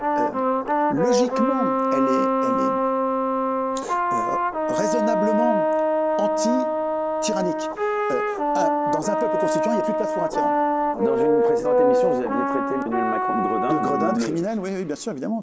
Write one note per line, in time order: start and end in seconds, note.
0.00 0.32 D4
0.32 0.65 C4
0.67 0.95 D4
0.95 1.28 B3
1.28 3.87 C4
3.88 4.53 F4
4.53 7.76 D#4
7.76 8.37 G#4
8.37 9.01 D4
9.03 10.32 D#4
10.34 10.97 D4
10.97 11.61 A#3
11.61 12.26 B3
12.27 12.91 C#4
12.91 14.20 F#4